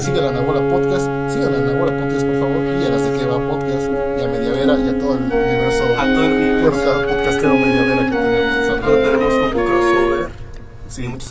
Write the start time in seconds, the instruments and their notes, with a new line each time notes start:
0.00 tuba C#3, viola C#4, horn G#4, oboe F5
3.90 tuba C#4
4.60 tuba C4
5.29 tuba A#3, horn A#4, oboe F#5
5.99 tuba C4, viola D#4, horn G#4
6.70 tuba C#4, viola C#4, oboe F5
7.06 oboe F#5
7.42 tuba C4, oboe G#5
8.10 tuba A#3, horn A#4, oboe F#5
8.81 tuba A3, viola C4, horn C5, oboe F5
9.19 oboe D#5
9.51 tuba A#3, viola F4, horn A#4, oboe C#5